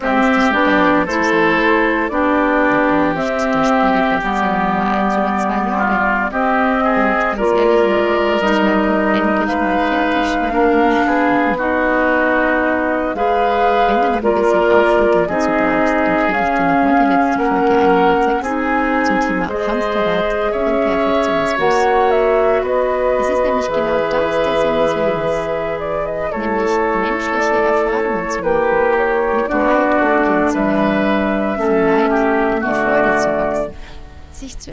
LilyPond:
<<
  \new Staff \with { instrumentName = "flute" } { \time 4/4 \tempo 4 = 57 e''8 d''8 c''4 d''4 e''4 | d''2 dis''4 d''4 | dis''4 f''2 dis''4~ | dis''8 f''4 d''4 dis''4 f''8~ |
f''8 fis''4 gis''4 dis''4 e''8~ | e''8 fis''8 e''8 dis''4 e''4.~ | e''8 d''16 dis''16 cis''4 d''8 cis''8 b'8 cis''8 | d''4 e''2 d''4 | }
  \new Staff \with { instrumentName = "oboe" } { \time 4/4 g'4 a'4 g'2~ | g'4. f'8 g'8 gis'8 ais'4~ | ais'4 b'4 ais'8 gis'8 fis'4~ | fis'8 b'4 ais'4 gis'4.~ |
gis'8 ais'4 gis'4 c''4 cis''8~ | cis''4. b'2~ b'8~ | b'4 a'2 g'4 | fis'4 b'4 a'8 g'8 fis'4 | }
  \new Staff \with { instrumentName = "clarinet" } { \time 4/4 c'8 d'8 e'4 d'4 c'4 | b2 c'4 f'4 | dis'2 d'4 dis'4~ | dis'8 gis'4 f'4 dis'4 cis'8~ |
cis'4. dis'4 gis'4.~ | gis'8 fis'2 gis'4.~ | gis'4 e'2. | d'2 cis'4 a4 | }
  \new Staff \with { instrumentName = "bassoon" } { \time 4/4 c'8 b8 a4 b4 c'4 | g2 c'4 ais8 gis8 | g4 gis4 ais8 b4.~ | b8 gis4 ais4 c'4 cis'8~ |
cis'8 ais4 c'4 gis4 cis'8~ | cis'8 ais4 b4 e4.~ | e4 a2 ais4 | b8 a8 g4 a4 d4 | }
>>